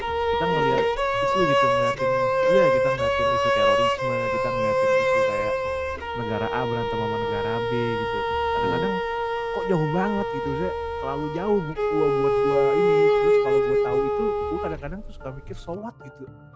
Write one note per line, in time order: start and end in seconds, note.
0.00 0.96 A#4
0.96 1.96 C#5
1.97 2.97 C5
2.97 3.97 C#5
3.97 5.97 C5
6.00 11.75 A#4
11.75 14.75 G#4